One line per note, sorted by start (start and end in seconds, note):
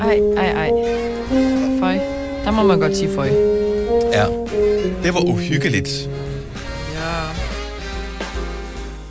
0.00 0.64 G#3
0.64 1.28 A#3
1.29 1.91 C4
1.91 2.56 C#4
2.59 3.23 G3
3.24 3.86 G#3
3.86 4.51 A#3
4.51 4.81 G#3
4.81 5.13 F#3
5.16 5.48 F3
5.48 6.45 C#3